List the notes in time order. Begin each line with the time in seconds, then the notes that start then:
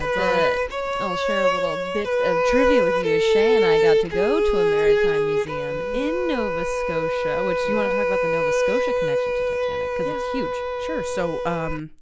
0.00 B4
0.70 C#5
2.04 B4
3.03 A4
4.10 G#4
5.48 B4